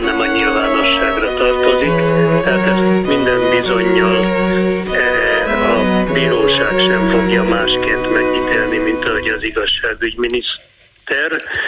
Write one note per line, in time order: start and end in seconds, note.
0.00 1.23 A#3
0.00 1.21 C#4
0.00 1.22 C#5
0.00 0.63 F#5
0.63 1.23 E5
1.22 1.83 B3
1.22 1.82 F#4
1.22 2.43 B4
1.22 1.84 D#5
1.82 2.44 E3
1.82 2.43 G#4
1.82 3.04 C#5
2.44 3.03 F#3
2.44 5.47 F#4
2.44 3.04 A#4
3.03 3.64 B2
3.03 3.63 B4
3.03 3.64 D#5
3.63 4.85 F#3
3.63 4.85 A#4
3.63 4.85 C#5
4.86 5.17 B3
4.86 6.65 B4
4.86 5.46 D#5
5.17 5.46 A#3
5.46 5.76 G#3
5.46 6.06 B3
5.46 5.74 E5
5.74 6.06 F#3
5.74 6.05 D#5
6.06 6.35 E3
6.06 6.66 G#4
6.06 7.28 C#5
6.35 6.66 C#3
6.65 7.58 F#3
6.65 6.98 F#4
6.65 7.56 A#4
7.00 7.30 E4
7.29 7.45 F#4
7.29 9.41 B4
7.45 7.58 E4
7.57 9.40 B2
7.57 9.40 D#4
7.57 9.39 F#4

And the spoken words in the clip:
nem a nyilvánosságra tartozik, tehát ezt minden bizonyal e, a bíróság sem fogja másként megítélni, mint ahogy az igazságügyminiszter,